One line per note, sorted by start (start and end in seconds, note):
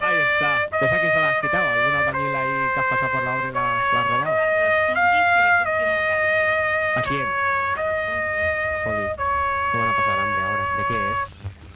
0.00 0.69 D5
0.72 1.41 D#5
1.41 2.12 D5
2.13 3.53 C5
3.53 4.24 C#5
4.25 4.94 D#5
4.94 5.65 F5
5.65 7.05 D#5
7.05 7.76 C#5
7.76 9.17 D#5
9.17 11.28 C#5